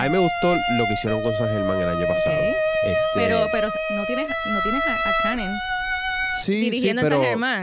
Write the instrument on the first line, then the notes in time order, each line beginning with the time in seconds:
violin
0.00 F5
1.06 D#5
4.28 E5
5.37 F#5